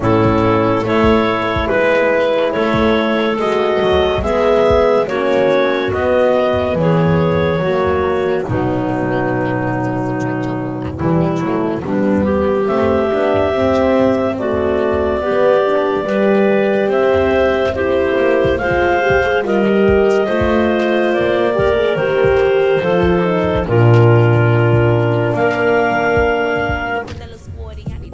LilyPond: <<
  \new Staff \with { instrumentName = "clarinet" } { \time 4/4 \tempo 4 = 71 a'4 cis''4 b'4 cis''4 | dis''4 e''4 cis''4 dis''4 | cis''2 b'2~ | b'2. e''4~ |
e''4 d''2. | e''4 c''4 f''4 dis''4~ | dis''4 d''4 c''2 | ais'2 f''2 | }
  \new Staff \with { instrumentName = "clarinet" } { \time 4/4 e'4 a'4 b'4 a'4~ | a'4 gis'4 fis'2 | gis'4 fis'4 dis'2~ | dis'4 e'4 d'8 g'4.~ |
g'4 fis'4 g'4 b'4 | c''4 g'4 c''4 ais'4 | c''4. ais'4. a'4 | f'2 ais'2 | }
  \new Staff \with { instrumentName = "horn" } { \time 4/4 cis'4 e'2. | fis'4 b4 cis'4 b4~ | b4 ais4 fis2~ | fis4 g8 a8 b4 c'8 d'8 |
c'4 a4 b8 d'8 g'4~ | g'4 e'4 f'8 g'16 gis'16 f'16 g'8. | f'4. g'16 gis'16 g'4 f'8 dis'8 | d'1 | }
  \new Staff \with { instrumentName = "double bass" } { \time 4/4 a,4 a4 gis4 a4 | gis8 fis8 gis4 ais4 b4 | e4 fis4 b,2~ | b,4 e8 fis8 g4 a8 b8 |
c'2 b4 g4 | c'4. ais8 gis4 g4 | a4 ais4 dis4 f4 | ais,2 ais2 | }
>>